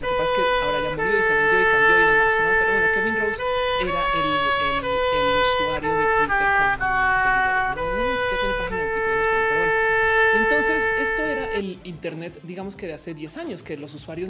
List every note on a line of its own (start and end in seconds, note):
0.02 0.97 B4
0.97 3.38 A4
3.38 3.86 B4
3.86 4.82 C#5
4.82 5.79 B4
5.82 6.28 A4
6.28 6.76 G4
6.79 7.76 F#4
7.76 8.70 B4
8.70 11.60 A4